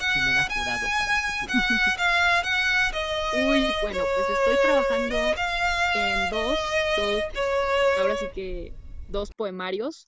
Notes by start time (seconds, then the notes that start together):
0.00 F#5
0.49 G#5
1.48 F#5
1.97 F5
2.43 F#5
2.92 D#5
3.92 C#5
5.10 D#5
5.36 F5
6.32 D#5
7.34 C#5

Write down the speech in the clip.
Jimena Jurado para el futuro? Uy, bueno, pues estoy trabajando en dos, dos, ahora sí que dos poemarios,